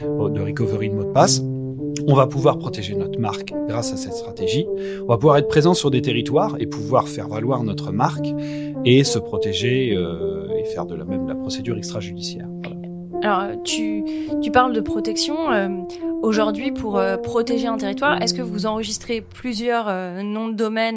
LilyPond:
\new Staff \with { instrumentName = "tuba" } { \time 4/4 \tempo 4 = 103 d4 g4 c4 d4 | e8 fis8 g4 d'8 c'8 ais8 a8 | g4 a4 d2~ | d2 d'4 c'8 ais8 |
a8 g8 f8 g8 a8 f8 c'4 | f2~ f8 f'4 dis'8~ | dis'8 d'4 e'4 f'4 e'8 | d'8 c'8 ais4 c'4 f4 | }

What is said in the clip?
de recovery de mot de passe on va pouvoir protéger notre marque grâce à cette stratégie. On va pouvoir être présent sur des territoires et pouvoir faire valoir notre marque et se protéger euh, et faire de la même la procédure extrajudiciaire. Alors, tu, tu parles de protection. Euh, Aujourd'hui, pour euh, protéger un territoire, est-ce que vous enregistrez plusieurs euh, noms de domaine